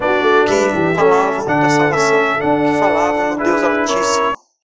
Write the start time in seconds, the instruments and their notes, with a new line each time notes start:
0.00 tuba B3, trombone D4, horn F#4, trumpet D5
0.22 tuba A3
0.47 tuba G3, horn B4, trumpet E5
0.72 tuba E3, horn G4
0.97 tuba A3, trombone C#4, horn A4
1.46 tuba D3, trombone D4, trumpet F#5
1.91 tuba A3, trombone C#4, trumpet E5
2.39 trombone D4, tuba D4, trumpet F#5
3.38 trombone E4, horn G#4, trumpet B4
3.86 tuba C#4, horn A#4, trumpet C#5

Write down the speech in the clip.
que falavam da salvação, que falavam no Deus Altíssimo.